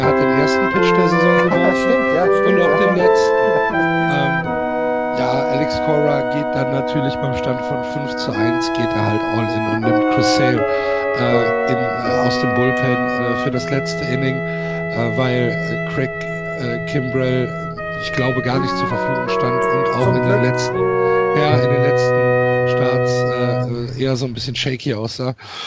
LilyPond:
<<
  \new Staff \with { instrumentName = "trumpet" } { \time 4/4 \tempo 4 = 81 c''4. d''8 e''4 d''4 | a''4 g''4 fis''2~ | fis''2.~ fis''16 gis''8.~ | gis''4~ gis''16 fis''4 e''4.~ e''16~ |
e''16 dis''2 e''4.~ e''16~ | e''1 | dis''4 cis''8 b'8 cis''4 b'4 | cis''4 dis''2. | }
  \new Staff \with { instrumentName = "horn" } { \time 4/4 g'4 a'8 b'8 c''4 b'4 | c''4 b'2.~ | b'1~ | b'4~ b'16 c''4 cis''4.~ cis''16~ |
cis''16 b'2.~ b'8.~ | b'1~ | b'2 ais'4 fis'4~ | fis'1 | }
  \new Staff \with { instrumentName = "trombone" } { \time 4/4 e'4 f'4 g'4. f'8 | e'2 dis'2~ | dis'2.~ dis'16 e'8.~ | e'4~ e'16 fis'4 gis'4 fis'8.~ |
fis'2~ fis'16 gis'4.~ gis'16~ | gis'1~ | gis'4 cis'8 dis'8 e'4 dis'4 | ais4 b2. | }
  \new Staff \with { instrumentName = "tuba" } { \time 4/4 c'4 f4 c'4 g4 | a4 e4 b2~ | b2.~ b16 e'8.~ | e'4~ e'16 dis'4 cis'4 ais8.~ |
ais16 b2 e4.~ e16~ | e1~ | e4 fis2 b,4 | fis4 b,2. | }
>>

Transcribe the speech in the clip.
Er hat den ersten Pitch der Saison geworfen stimmt, ja, stimmt, und auch ja. den letzten. Ja. Ähm, ja, Alex Cora geht dann natürlich beim Stand von 5 zu 1 geht er halt all in und nimmt Chris Sale äh, in, äh, aus dem Bullpen äh, für das letzte Inning, äh, weil äh, Craig äh, Kimbrell, ich glaube, gar nicht zur Verfügung stand und auch Zum in Glück. den letzten ja, in den letzten Starts äh, eher so ein bisschen shaky aussah.